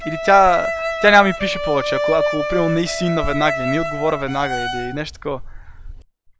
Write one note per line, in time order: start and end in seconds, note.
0.00 1.39 E5
1.39 2.82 D5
2.85 4.26 E5
4.26 4.97 F#5